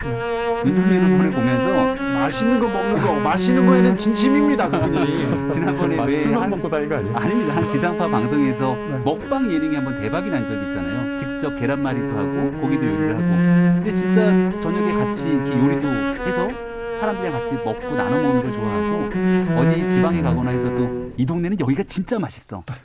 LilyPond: \new Staff \with { instrumentName = "cello" } { \time 4/4 \tempo 4 = 91 ais4 fis4 c'4 cis'8 c'8 | ais8 gis8 fis4 gis4 cis4~ | cis2 gis2~ | gis2 cis'2~ |
cis'2 cis4 dis4 | f4 fis4 gis4 cis4 | cis'8 b8 ais2 b4 | gis4 fis8 e8 fis8 e,8 b,4 | }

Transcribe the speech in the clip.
네. 윤석열 후보를 보면서 맛있는 거 먹는 거 마시는 거에는 진심입니다 그분이 지난번에 왜술 먹고 다닌 거 아니에요? 아닙니다 한 지상파 방송에서 네. 먹방 예능이 한번 대박이 난 적이 있잖아요 직접 계란말이도 하고 고기도 요리를 하고 근데 진짜 저녁에 같이 이렇게 요리도 해서 사람들이랑 같이 먹고 나눠 먹는 걸 좋아하고 어디 지방에 가거나 해서도 이 동네는 여기가 진짜 맛있어.